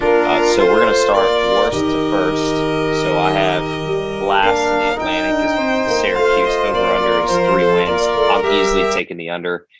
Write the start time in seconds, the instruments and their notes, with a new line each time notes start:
0.00 tuba A#3, trombone D4, violin F4 A#4
0.57 tuba A3, trombone F4, violin C5
1.13 tuba A#3, violin A#4 D5
1.70 tuba D#3, trombone G4, violin D#5
3.85 tuba G3
4.42 tuba A#3, trombone D4, violin F5
4.95 trombone D#4, tuba D#4, violin G5
5.29 tuba D4
5.55 tuba C4, violin C5
5.87 tuba A#3
6.14 tuba A3, trombone F4, violin F5
6.44 violin D#5
6.73 tuba A#3, violin D5
7.01 violin A#4
7.27 tuba F3, violin C5
7.59 violin A4
7.85 tuba A#3, violin A#4 D5
8.14 tuba A3
8.42 tuba G3, trombone G4, violin E5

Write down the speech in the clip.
So we're going to start worst to first. So I have last in the Atlantic is Syracuse. Over under is three wins. I'm easily taking the under.